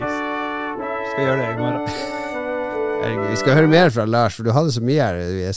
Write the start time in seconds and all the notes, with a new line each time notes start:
0.00 D4 F#4 A4 D5
0.77 C#4 E4 E5
1.54 D4 F#5
1.97 C#4
2.32 B3 B4
2.71 A3
3.12 G3 E5
3.52 F#5
3.68 G5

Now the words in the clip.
easy. Skal gjøre det i morgen. Herregud, vi skal høre mer fra Lars, for du hadde så mye her vi er